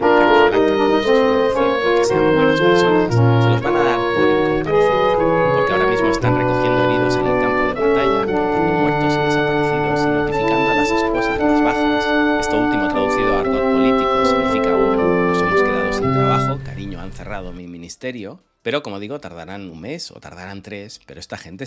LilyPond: <<
  \new Staff \with { instrumentName = "oboe" } { \time 4/4 \tempo 4 = 116 ais'4 dis''2 cis''4 | c''2 ais'4 cis''4~ | cis''4 dis''4 cis''2 | b'2 d''4 e''4 |
fis''1 | a''4. g''8 fis''2~ | fis''4 d''4 e''2~ | e''4 d''2 e''4 | }
  \new Staff \with { instrumentName = "horn" } { \time 4/4 f'4 ais'4 c''4. ais'8~ | ais'4 a'4 f'4 ais'4~ | ais'4 b'2 ais'4 | fis'2. a'4~ |
a'1~ | a'1~ | a'4 g'2. | a'2 g'2 | }
  \new Staff \with { instrumentName = "saxophone" } { \time 4/4 d'4 dis'8 d'16 dis'16 c'4 cis'8 f'8 | fis'8 c'8 f'8 dis'8 cis'4 f'4 | fis'4 gis'2 fis'8 e'8 | d'2. cis'4 |
d'1 | e'8. d'16 e'4 d'2~ | d'2 c'2~ | c'2 b4 g4 | }
  \new Staff \with { instrumentName = "tuba" } { \time 4/4 ais8 a8 g4 a4 ais4 | dis4 f4 ais,4 ais4 | dis4 gis8 fis8 e8 cis8 fis4 | b,2 b4 a8 g8 |
fis8 e8 d2 d'4 | cis'2 d'2~ | d'4 b4 c'4. b8 | a8 g8 f4 g4 c4 | }
>>